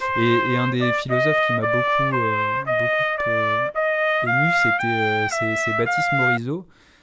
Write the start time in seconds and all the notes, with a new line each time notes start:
0.00 C5
0.80 D5
1.09 D#5
1.61 D5
2.12 C5
2.65 D#5
3.17 D5
3.74 D#5
4.26 F5
4.79 G5
5.31 E5
5.85 F5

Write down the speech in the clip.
Et, un des philosophes qui m'a beaucoup, beaucoup ému, c'était c'est Baptiste Morisot